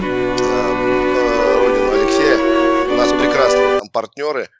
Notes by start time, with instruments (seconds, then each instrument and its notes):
0.00 cello B2, viola D4, violin F#4 B4
0.98 cello B3
1.43 violin G4
1.91 cello A#3, viola E4, violin C#5
2.40 violin F#4
2.86 cello B3, viola D4, violin D5
3.35 viola G4, violin B4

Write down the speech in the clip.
э, э, родину Алексея. У нас Спасибо. прекрасные там партнеры.